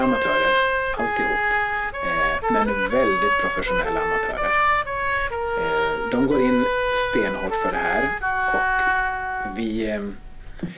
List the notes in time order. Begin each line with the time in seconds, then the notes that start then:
0.00 C5
0.97 G#4
1.92 C#5
2.42 A4
2.65 B4
2.89 C#5
3.65 B4
3.84 A4
4.36 D5
4.85 C#5
5.30 A#4
6.30 B4
7.49 A4
7.73 G#4
8.21 F#4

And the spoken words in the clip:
amatörer alltihop. Men väldigt professionella amatörer. De går in stenhårt för det här och vi,